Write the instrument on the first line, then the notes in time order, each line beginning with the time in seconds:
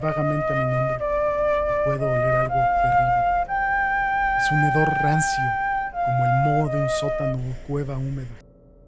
flute
0.00 D#5
0.99 D5
1.98 D#5
2.48 F5
3.47 G5
5.92 F5
6.64 D#5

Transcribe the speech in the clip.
vagamente a mi nombre, y puedo oler algo terrible. Es un hedor rancio, como el moho de un sótano o cueva húmeda.